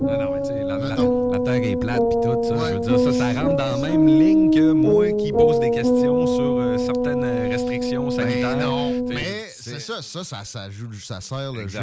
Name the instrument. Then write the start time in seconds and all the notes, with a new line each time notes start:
tuba
0.00 C#4
0.96 B3
1.94 A#3
2.88 B3
3.42 C#4
3.88 D#4
4.84 G#3
5.34 A#3
5.82 B3